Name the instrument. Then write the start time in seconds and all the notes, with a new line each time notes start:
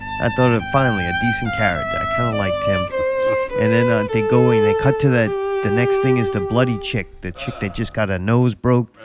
violin
0.00 A5
0.59 G5
1.45 F5
1.74 E5
2.32 D5
2.90 C5
3.50 B4
4.08 A4
5.23 G4